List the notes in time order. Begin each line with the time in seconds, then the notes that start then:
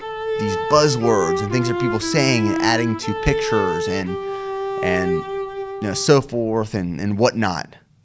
0.00 A4
1.01 G4
1.50 F4
2.01 E4
3.01 A4
4.06 G4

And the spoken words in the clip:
these buzzwords and things that people saying and adding to pictures and and you know so forth and and whatnot.